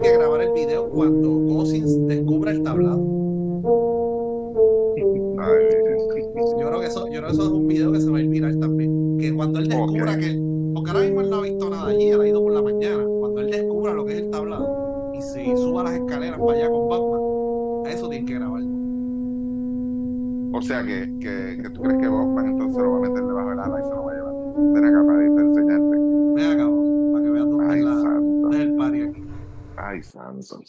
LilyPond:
\new Staff \with { instrumentName = "tuba" } { \time 4/4 \tempo 4 = 66 ais4 dis4 d8 dis8 f4 | ais4 a8 g8 a4 ais4 | dis1 | g4 gis2. |
cis'4 b4 ais2 | b1 | c'4 b4 cis'4 d'4~ | d'1 | }